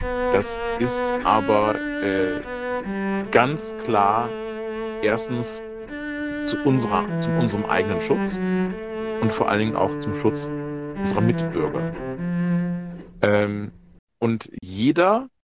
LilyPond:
\new Staff \with { instrumentName = "cello" } { \time 4/4 \tempo 4 = 148 b4 ais4 b4 cis'4 | d'2 b4 g4 | a1~ | a2~ a8 d'4.~ |
d'8 gis4 e4 a4. | g8 fis4 a2 d8~ | d2. g8 f8 | e8 d8 e8 c8 f2 | }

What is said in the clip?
das ist aber äh, ganz klar erstens zu unserer, zu unserem eigenen Schutz und vor allen Dingen auch zum Schutz unserer Mitbürger. Ähm, und jeder